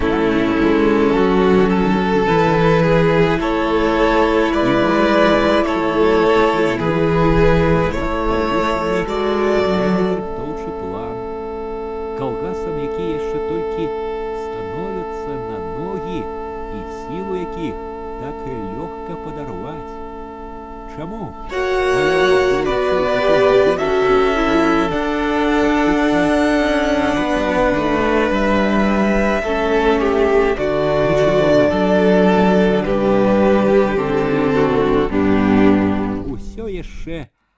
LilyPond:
<<
  \new Staff \with { instrumentName = "violin" } { \time 4/4 \tempo 4 = 53 a'2 b'4 cis''4 | d''4 cis''4 b'4 cis''4 | d''4 e''2.~ | e''1~ |
e''2. fis''4 | d''4 e''4 fis''2~ | fis''4 e''2 d''4~ | d''4 b'4 a'4 g'4 | }
  \new Staff \with { instrumentName = "violin" } { \time 4/4 e'4 fis'8 a'4 gis'8 a'4 | b'4 a'4 gis'4 a'4~ | a'1~ | a'1~ |
a'2. cis''4 | b'4 a'2. | b'2 a'8 g'8 fis'4 | a'4 g'4. fis'8 d'4 | }
  \new Staff \with { instrumentName = "viola" } { \time 4/4 cis'2 e'2~ | e'1 | fis'4 cis'2.~ | cis'1~ |
cis'2. fis'4~ | fis'8 g'8 fis'8 e'8 d'2~ | d'2 cis'4 d'4~ | d'2 c'4 b4 | }
  \new Staff \with { instrumentName = "cello" } { \time 4/4 a8 gis8 fis4 e4 a4 | gis4 a4 e4 a4 | gis8 fis8 a2.~ | a1~ |
a2. ais4 | b4 cis'4 d'4. cis'8 | b8 a8 g4 a4 d4 | fis4 g4 d4 g,4 | }
>>